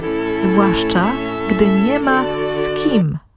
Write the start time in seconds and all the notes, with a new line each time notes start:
0.00 A2 C#4 E4 A4
1.02 A4 E5
2.01 D3 F#4 D5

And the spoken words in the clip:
Zwłaszcza gdy nie ma z kim